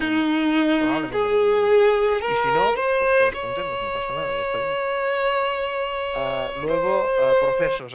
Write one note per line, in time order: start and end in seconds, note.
0.00 1.11 D#4
1.12 2.21 G#4
2.21 2.75 A#4
2.75 3.31 C5
3.33 6.67 C#5
6.69 7.80 C5